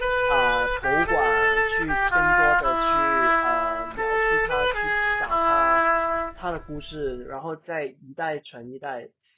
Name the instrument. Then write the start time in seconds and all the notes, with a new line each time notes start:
oboe
0.00 B4
0.82 G4
1.06 A4
1.88 G4
2.10 F4
2.62 E4
3.97 A4
4.49 B4
4.74 G#4
5.30 E4